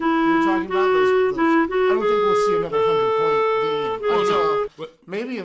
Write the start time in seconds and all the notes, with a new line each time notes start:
0.00 E4
0.67 F#4
1.34 E4
1.68 F#4
1.98 G#4
2.70 A4
3.99 G#4